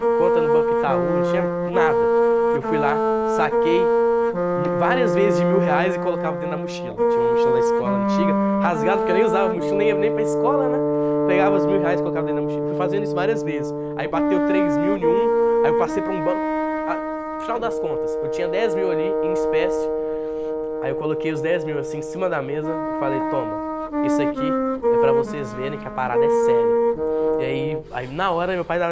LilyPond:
\new Staff \with { instrumentName = "bassoon" } { \time 4/4 \tempo 4 = 69 ais4 f4 ais4 a4 | ais4 f2. | ais4 g4 a4 d4~ | d1~ |
d16 d'4 ais4 dis'4.~ dis'16~ | dis'16 dis2.~ dis8.~ | dis2 dis'4. d'8 | c'8 ais8 gis4 ais4 dis4 | }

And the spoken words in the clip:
conta no Banco Itaú, não tinha nada. Eu fui lá, saquei várias vezes de mil reais e colocava dentro da mochila. Tinha uma mochila da escola antiga, rasgada, porque eu nem usava mochila, nem ia nem pra escola, né? Pegava os mil reais e colocava dentro da mochila. Fui fazendo isso várias vezes. Aí bateu 3 mil em um, aí eu passei pra um banco. Ah, final das contas, eu tinha 10 mil ali em espécie. Aí eu coloquei os 10 mil assim em cima da mesa, eu falei, toma, isso aqui é pra vocês verem que a parada é séria. E aí, aí na hora meu pai tava